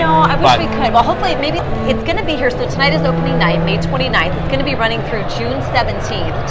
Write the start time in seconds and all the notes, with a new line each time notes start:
0.00 E3
0.54 A3
1.09 B3
1.67 A3
2.23 B3
2.74 E3